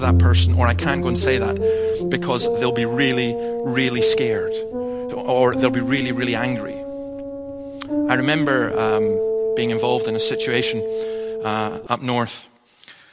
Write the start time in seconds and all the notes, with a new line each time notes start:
0.00 F2
0.80 F3
1.20 G3
1.58 A3
1.99 F3
2.40 A#3
3.94 A3
4.71 B3
5.52 C4
6.31 C#4
7.88 D4
8.68 A3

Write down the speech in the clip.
that person or I can't go and say that because they'll be really, really scared or they'll be really, really angry? I remember um, being involved in a situation uh, up north